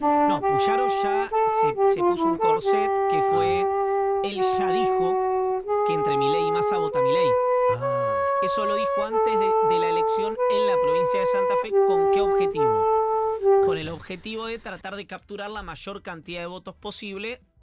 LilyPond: \new Staff \with { instrumentName = "saxophone" } { \time 4/4 \tempo 4 = 139 d'4 g'2 a'4 | g'8 f'8 e'8 a'8 g'2~ | g'2 fis'2~ | fis'4 gis'2. |
b'2 cis''2~ | cis''4 a'2. | b'2. g'4~ | g'4 a'2 g'4 | }